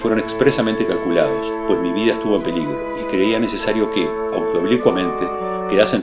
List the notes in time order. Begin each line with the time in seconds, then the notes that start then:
0.00 A2 E4 A4 C#5
1.20 A3
2.39 G#3 B4
3.57 A3 A4 C#5
4.78 G#3 F#4 D5
5.38 F#3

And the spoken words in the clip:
fueron expresamente calculados, pues mi vida estuvo en peligro y creía necesario que, aunque oblicuamente, quedasen